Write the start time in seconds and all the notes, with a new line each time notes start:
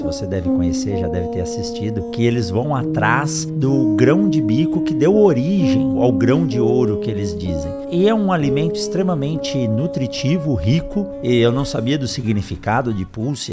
0.00 C#4
0.43 C4
0.90 A#3
2.77 D#3
3.68 D#4
5.11 C#4
5.57 C4
6.50 G#3
7.45 C#4
8.40 G#3
9.32 C#4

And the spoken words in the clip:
você deve conhecer, já deve ter assistido, que eles vão atrás do grão de bico que deu origem ao grão de ouro que eles dizem. E é um alimento extremamente nutritivo, rico, e eu não sabia do significado de pulse,